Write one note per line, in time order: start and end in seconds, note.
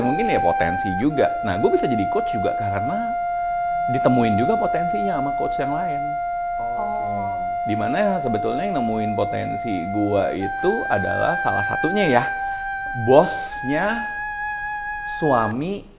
0.00 1.03 G5
1.08 10.38 F5
10.38 13.48 G5
13.48 15.51 G#5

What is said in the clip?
Mungkin ya potensi juga. Nah gue bisa jadi coach juga karena ditemuin juga potensinya sama coach yang lain. Oh. Di mana sebetulnya yang nemuin potensi gua itu adalah salah satunya ya bosnya suami